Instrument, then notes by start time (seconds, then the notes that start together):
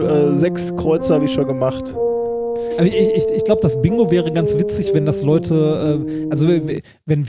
tuba
0.00 F3
0.96 C4
1.93 A#3
2.90 A3
3.88 A#3
4.35 G#3
4.83 G3
5.30 F3
5.80 D#3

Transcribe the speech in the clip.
äh, sechs Kreuze habe ich schon gemacht. Aber ich, ich, ich glaube, das Bingo wäre ganz witzig, wenn das Leute, äh, also wenn